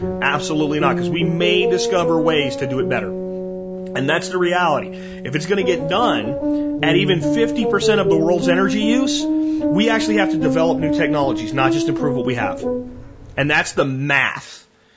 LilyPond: \new Staff \with { instrumentName = "tuba" } { \time 4/4 \tempo 4 = 150 fis2 f4 fis8 gis8 | ais4 b4 cis'4 fis4~ | fis1~ | fis2 b8 cis'8 d'8 cis'8 |
d'4 d4 d'4 ais8 a8 | g4 c'4 d'4 dis'4 | d'4 dis'4 c'4 d'4 | dis'4 e'4 b4 cis'8 b8 | }